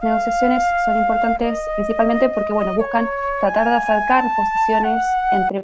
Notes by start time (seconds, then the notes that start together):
0.00 F5
1.41 D#5
2.79 C#5
3.45 G#5
4.14 A5
4.83 F#5